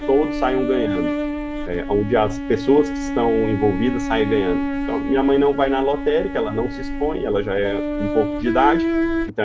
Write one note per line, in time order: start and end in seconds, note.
0.00 1.69 D4
1.69 7.61 C#4
7.62 8.44 D4
8.44 9.29 E4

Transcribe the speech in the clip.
todos saiam ganhando, é, onde as pessoas que estão envolvidas saem ganhando. Então, minha mãe não vai na lotérica, ela não se expõe, ela já é um pouco de idade, então